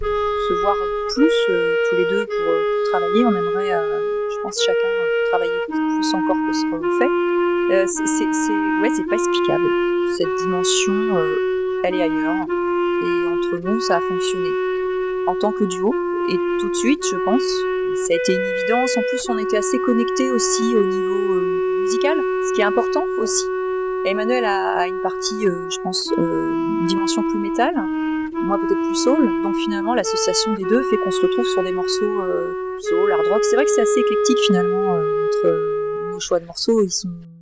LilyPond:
\new Staff \with { instrumentName = "clarinet" } { \time 4/4 \tempo 4 = 53 gis'4 ais'4 gis'2 | ais'4 dis'4 f'4 dis'4 | f'4 fis'4. dis'8 f'4 | fis'2 f'4 fis'4 |
b'4 fis'2.~ | fis'2. e'4~ | e'8 dis'8 e'4. a'8 fis'4~ | fis'4 gis'2. | }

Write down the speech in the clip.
pour se voir plus euh, tous les deux pour pour travailler. On aimerait, je pense, chacun travailler plus encore que ce que l'on fait. Euh, c'est ouais, c'est pas explicable. Cette dimension, euh, elle est ailleurs. Et entre nous, ça a fonctionné en tant que duo. Et tout de suite, je pense, ça a été une évidence. En plus, on était assez connectés aussi au niveau euh, musical, ce qui est important aussi. Emmanuel a, une partie, euh, je pense, euh, dimension plus métal, moi peut-être plus soul. Donc finalement, l'association des deux fait qu'on se retrouve sur des morceaux euh, soul, hard rock. C'est vrai que c'est assez éclectique finalement. notre, nos choix de morceaux, ils sont,